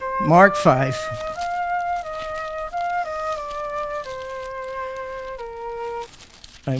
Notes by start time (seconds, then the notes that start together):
0.00 C5
0.33 D5
0.69 D#5
1.35 F5
2.02 D#5
2.71 F5
3.04 D#5
3.36 D5
4.04 C5
5.37 A#4